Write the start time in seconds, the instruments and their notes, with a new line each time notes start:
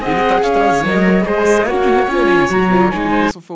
0.00 cello C4, viola G#4, oboe D#5, flute F#5
0.42 cello C#4, oboe C#5, flute F5
0.83 cello F#3, viola A#4, flute D#5
1.24 cello G#3, viola G#4, oboe C5
1.66 cello A#3, viola F#4, oboe C#5, flute F#5
2.07 cello C#4, viola F4, flute G#5
2.48 cello F#3, viola F#4, flute A#5
2.71 viola F4
2.90 cello G#3, viola D#4, flute G#5
3.10 oboe C5